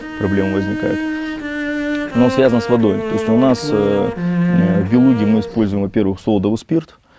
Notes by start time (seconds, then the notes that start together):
0.00 D#4
1.40 D4
2.10 C4
2.46 A#3
2.80 A3
3.51 A#3
4.16 F3
4.86 A#3